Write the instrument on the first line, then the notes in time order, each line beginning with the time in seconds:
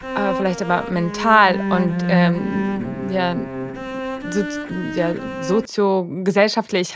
cello
0.01 C4
0.46 A#3
0.95 G#3
1.43 G3
1.89 F3
2.34 G3
2.83 C3
3.75 C4
4.21 D4
4.69 D#4
5.17 C4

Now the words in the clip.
äh, vielleicht aber mental und ähm, ja, so, ja, sozio-gesellschaftlich